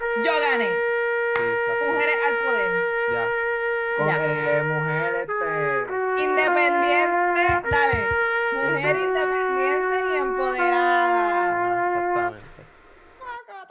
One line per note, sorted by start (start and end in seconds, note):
0.00 5.28 A#4
5.28 5.87 G#4
5.89 6.46 F#4
6.46 7.64 F4
7.64 8.82 A#4
8.83 10.58 F#4
10.58 12.35 F4